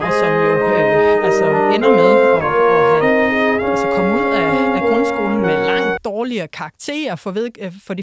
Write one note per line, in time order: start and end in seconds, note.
0.00 1.21 G#3
0.00 0.57 G#4
0.00 0.92 C5
0.00 1.80 D#5
0.60 1.50 D#4
0.92 1.19 G#4
1.19 1.80 G3
1.19 1.79 A#4
1.51 1.80 D4
1.80 2.40 A3
1.80 2.40 C4
1.80 2.41 C5
1.80 2.40 F5
2.40 3.00 A#3
2.40 3.00 F4
2.40 3.29 A#4
2.40 3.00 C#5
3.00 3.60 C4
3.00 3.59 D#4
3.00 3.58 D#5
3.29 4.79 G#4
3.58 5.97 C#4
3.58 4.50 C#4
3.58 5.38 F5
4.50 4.80 C4
4.80 5.39 A#3
4.80 5.97 A#4
5.39 5.97 F#3
5.39 5.97 F#5